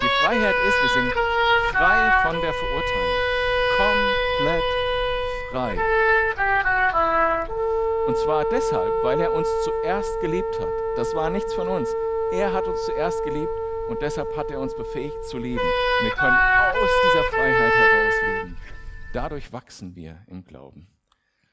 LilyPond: \new Staff \with { instrumentName = "oboe" } { \time 4/4 \tempo 4 = 104 cis''8 b'4. ais'4 fis'4 | b'1~ | b'2 a'4 g'8 fis'8 | e'4 a'2.~ |
a'1~ | a'1~ | a'2. b'4 | fis'4 b'4 a'2 | }